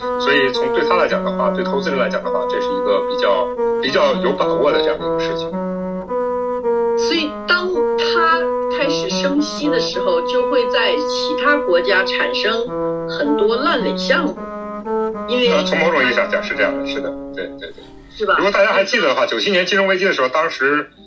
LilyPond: \new Staff \with { instrumentName = "bassoon" } { \time 4/4 \tempo 4 = 109 b4 ais4 fis2 | b2~ b8 ais8 gis8 fis8 | e8 dis8 e4 fis4 b4 | ais4 gis4 ais4 b4 |
e8 fis8 gis8 e8 b2~ | b2. e4 | a8 gis8 fis4 gis4 a8 gis8 | fis4 gis4 cis2 | }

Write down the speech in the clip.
所以从对他来讲的话，对投资人来讲的话，这是一个比较比较有把握的这样的一个事情。所以当他。开始升息的时候，就会在其他国家产生很多烂尾项目，因为从某种意义上讲是这样的，是的，对对对，是吧？如果大家还记得的话，九七年金融危机的时候，当时